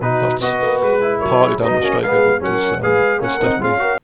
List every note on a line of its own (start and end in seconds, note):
0.00 0.40 B2
0.00 0.41 D#4
0.00 0.41 F#4
0.00 0.41 B4
0.40 0.60 B3
0.40 1.01 F#4
0.40 1.19 B4
0.40 0.81 D#5
0.61 0.81 A#3
0.81 1.21 G#3
0.81 1.19 B4
1.01 1.61 E4
1.19 1.62 F#3
1.19 1.39 A#4
1.19 1.59 C#5
1.41 1.61 G#4
1.62 1.81 B3
1.62 1.82 D#4
1.62 1.98 F#4
1.62 2.02 D#5
1.81 2.00 A#3
1.81 2.02 C#4
1.98 2.40 G#3
1.98 2.38 G#4
1.98 2.42 F5
2.04 2.39 B3
2.39 2.81 F#3
2.39 2.79 C#4
2.39 2.80 A#4
2.39 2.82 F#5
2.80 3.19 G#3
2.80 3.20 G#4
2.80 3.20 B4
2.80 3.22 F5
3.19 3.39 A#3
3.19 3.40 C#4
3.19 3.59 A#4
3.19 3.62 F#5
3.40 3.60 C4
3.40 3.61 D#4
3.59 3.98 C#4
3.59 3.79 F4
3.59 3.79 G#4
3.59 3.98 F5
3.79 3.98 F#4
3.79 3.98 A#4